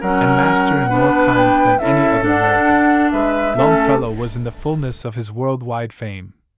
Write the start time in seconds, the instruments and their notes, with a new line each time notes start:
0.00 bassoon F#3, clarinet C#4, oboe A#4, flute F#5
0.88 bassoon B3, clarinet D4, oboe B4
1.36 flute G5
1.78 bassoon C#4, clarinet E4, oboe A4, flute E5
2.19 clarinet D4, bassoon D4
2.26 flute F#5
3.10 bassoon G#3, oboe B4, flute E5
3.57 bassoon A3, clarinet C#4, oboe A4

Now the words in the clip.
and master in more kinds than any other American. Longfellow was in the fullness of his worldwide fame,